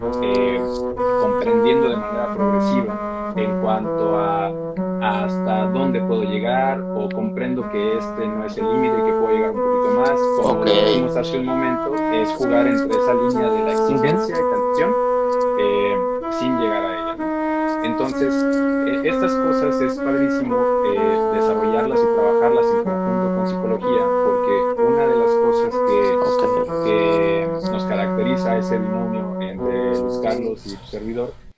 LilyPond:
\new Staff \with { instrumentName = "bassoon" } { \time 4/4 \tempo 4 = 63 b,4 b8 ais8 gis8 g8 gis8 fis8 | e4 fis2. | gis4 a4 b4 e4 | e'8 dis'8 cis'8 b8 a4 b4~ |
b4 e'4 dis'4 cis'4 | c'4 cis'8 b8 a4 ais4 | fis4 b4 ais4 b4 | e4 fis2 b,4 | }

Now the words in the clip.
eh, comprendiendo de manera progresiva en cuanto a hasta dónde puedo llegar o comprendo que este no es el límite y que puedo llegar un poquito más. Como Ok. lo dijimos hace un momento, es jugar entre esa línea de la exigencia y la lesión eh, sin llegar a ella, ¿no? Entonces, eh, estas cosas es padrísimo eh, desarrollarlas y trabajarlas en conjunto con psicología porque una de las cosas que, que nos caracteriza ese binomio entre Luis Carlos y tu servidor